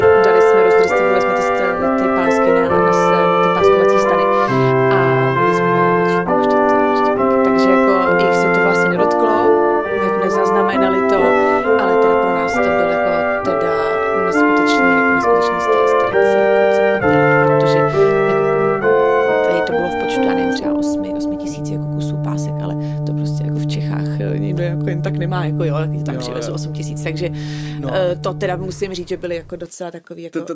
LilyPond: <<
  \new Staff \with { instrumentName = "trumpet" } { \time 4/4 \tempo 4 = 67 f''2 e''4 d''4~ | d''4 c''2 d''4 | e''4 f''4 d''2 | e''4 f''2 e''4 |
f''4 d''4 g''4 f''8 e''8~ | e''4 fis''4 g''4 fis''4~ | fis''1~ | fis''1 | }
  \new Staff \with { instrumentName = "horn" } { \time 4/4 c''4 d''4. c''4. | b'4 g'4 a'4 g'4~ | g'4 a'4 f'4 ais'8 a'8 | g'4 a'4 d''4 a'4~ |
a'4 ais'8 c''8 d''4 c''4 | ais'4 c''4 ais'4 a'4~ | a'1~ | a'1 | }
  \new Staff \with { instrumentName = "trombone" } { \time 4/4 a'4 g'4. a'16 ais'16 a'4 | g'8 f'8 e'4 f'4 d'4 | c'2 d'4 g'8 f'8 | e'8 d'8 c'4 g'2 |
f'2 ais'4 a'4 | g'4 f'8 dis'8 d'2~ | d'1~ | d'1 | }
  \new Staff \with { instrumentName = "tuba" } { \time 4/4 a4 b4 c'4 f4 | g4 c4 f4 b4 | c'4 f4 ais8 a8 g4 | c'8 b8 a4 b4 cis'4 |
d'8 c'8 ais8 a8 g4 d4 | g4 a4 ais8 c'8 d'4 | d1~ | d1 | }
>>